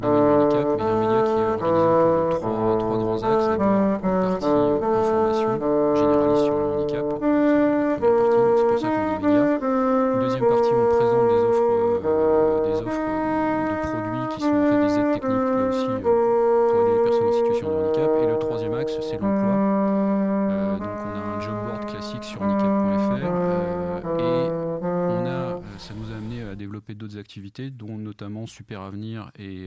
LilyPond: \new Staff \with { instrumentName = "bassoon" } { \time 4/4 \tempo 4 = 75 d4 a4 e4 a,4 | a8 g8 fis8 d8 a4 d4~ | d4 d'4 ais4 dis'8 d'8 | c'4 ais2 dis4 |
dis'2 d'4 c'4 | ais2 dis2 | g2 gis2 | g4 f4 e4 f4 | }